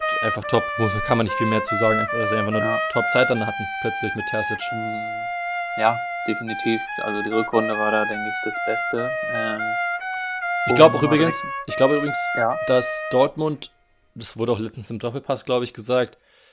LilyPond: \new Staff \with { instrumentName = "trumpet" } { \time 4/4 \tempo 4 = 144 dis''4 d''2 c''4 | e''4 d''4 dis''4 f''4 | g''2 gis''4 f''4~ | f''2.~ f''8 g''8~ |
g''8 gis''4 f''8 dis''8 gis''4 fis''8~ | fis''8 f''4 dis''4. f''4 | fis''4 f''4 cis''2 | dis''4 f''4 dis''2 | }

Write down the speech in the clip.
einfach top, muss, kann man nicht viel mehr zu sagen, einfach, dass sie einfach eine ja. Top-Zeit dann hatten, plötzlich mit Terzic. Mm, ja, definitiv. Also die Rückrunde war da, denke ich, das Beste. Ähm, ich glaube auch übrigens, ich glaube übrigens, ja. dass Dortmund, das wurde auch letztens im Doppelpass, glaube ich, gesagt,